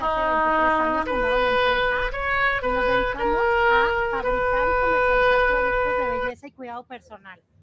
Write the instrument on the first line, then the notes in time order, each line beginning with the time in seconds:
oboe
0.00 D#4
1.06 B4
2.12 C#5
2.62 B4
3.19 A#4
4.23 B4